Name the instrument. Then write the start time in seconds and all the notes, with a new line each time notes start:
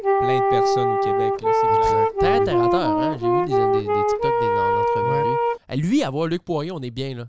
saxophone
0.00 G4
1.42 A4
2.13 G4
2.47 F4
2.80 D#4
3.18 F4
3.47 G4
3.83 G#4
4.18 A#4